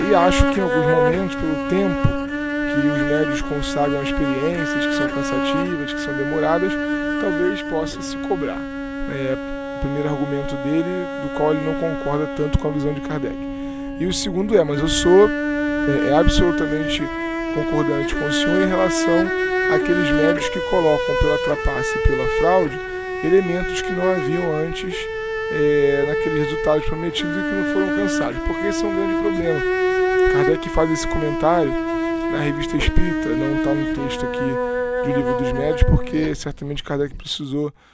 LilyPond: \new Staff \with { instrumentName = "cello" } { \time 4/4 \tempo 4 = 53 cis'8 b8 cis'4 d'4 cis'4 | d'8 cis'8 d'2 cis'4~ | cis'1~ | cis'4 d'2 e'4 |
d'8 e'8 fis'8 d'8 b'4 a'4 | fis'2 a'2 | d'4 e'4 fis'4 e'4~ | e'4 dis'4 b2 | }